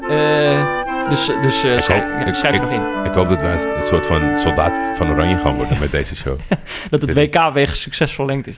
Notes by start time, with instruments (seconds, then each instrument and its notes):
0.00 bassoon C4, clarinet F4, oboe A4, flute A5
0.43 bassoon B3, oboe D5, flute G5
0.84 bassoon C4, clarinet E4, oboe C5
1.05 oboe A#4
1.24 bassoon C#4, oboe A4, flute A5
1.65 clarinet D4, bassoon D4, flute F#5
1.88 flute G5
2.09 flute F#5
2.30 bassoon C#4
2.50 bassoon B3, oboe B4
2.70 bassoon A3
2.92 bassoon G3, flute E5
3.30 bassoon A3, clarinet C#4, oboe A4
3.54 flute D5
3.74 bassoon D3, clarinet F#4
4.15 clarinet D4, bassoon D4, flute F#5
4.57 bassoon C#4, clarinet E4, flute G5
4.95 bassoon D4, clarinet D4, flute F#5